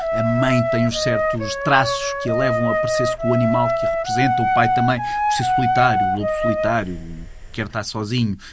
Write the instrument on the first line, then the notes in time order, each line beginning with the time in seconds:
flute
0.00 E5
0.91 D#5
1.38 C#5
2.26 D#5
3.18 E5
4.04 F#5
4.97 G#5
5.39 F#5
6.19 D#5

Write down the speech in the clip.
A mãe tem uns certos traços que a levam a parecer-se com o animal que a representa, o pai também, por ser solitário, o lobo solitário, quer estar sozinho,